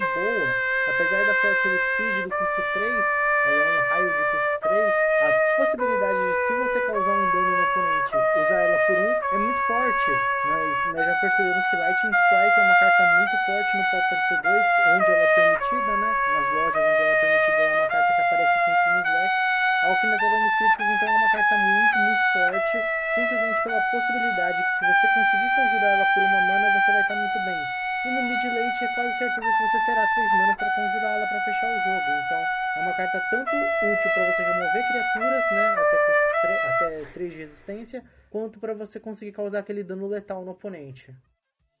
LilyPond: \new Staff \with { instrumentName = "trumpet" } { \time 4/4 \tempo 4 = 52 c''2 d''2 | dis''4 b'4 cis''4 dis''4 | cis''4. fis''4 f''4 fis''8~ | fis''8 f''8 dis''8 cis''4 dis''4 f''8~ |
f''8 fis''4 a''8 gis''16 a''16 gis''8 fis''8 e''8~ | e''8 fis''4 g''2 fis''8~ | fis''4. a''4 fis''4.~ | fis''4 e''4 fis''8 e''8 d''8 e''8 | }